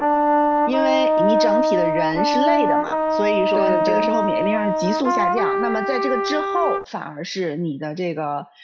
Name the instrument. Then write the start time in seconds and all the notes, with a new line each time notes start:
trombone
0.00 D4
0.71 D#4
2.14 D4
2.89 D#4
5.04 F4
5.37 G4